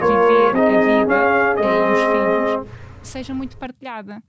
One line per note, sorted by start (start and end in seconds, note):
0.00 0.52 A#3
0.00 0.53 F4
0.00 0.54 A#4
0.00 0.54 C#5
0.52 1.05 C4
0.52 1.06 D#4
0.52 2.67 G#4
0.52 1.07 D#5
1.06 1.59 C#4
1.06 1.58 C#4
1.06 1.56 F5
1.56 2.64 G#3
1.56 2.66 C4
1.56 2.62 D#5